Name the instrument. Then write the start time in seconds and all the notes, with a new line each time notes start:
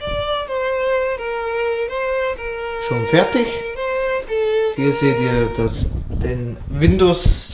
violin
0.00 D5
0.47 C5
1.17 A#4
1.88 C5
2.36 A#4
3.75 C5
4.28 A4
4.76 A#4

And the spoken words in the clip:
Schon fertig. Hier seht ihr das, den Windows